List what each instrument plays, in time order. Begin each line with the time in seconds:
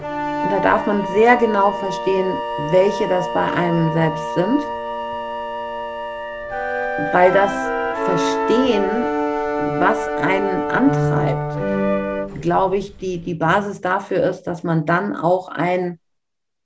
0.00 double bass D4, trombone F4, clarinet D5, flute A5
0.75 flute A#5
1.07 double bass A#3
6.50 double bass B3, flute G5
7.22 double bass C4, trombone E4, clarinet C5
7.61 clarinet A#4
7.93 double bass C#4, clarinet A4, flute A5
8.66 double bass D4, trombone D4, flute F#5
10.86 double bass D3
11.55 double bass G3, clarinet B4, flute D5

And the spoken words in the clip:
Und da darf man sehr genau verstehen, welche das bei einem selbst sind, weil das Verstehen, was einen antreibt, glaube ich, die, die Basis dafür ist, dass man dann auch ein